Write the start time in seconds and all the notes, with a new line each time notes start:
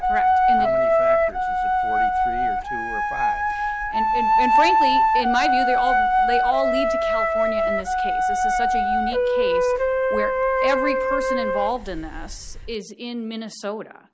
0.00 F#5
0.64 E5
1.32 F#5
2.63 G#5
3.91 A5
5.22 F#5
6.51 E5
7.84 F#5
9.12 B4
9.77 C5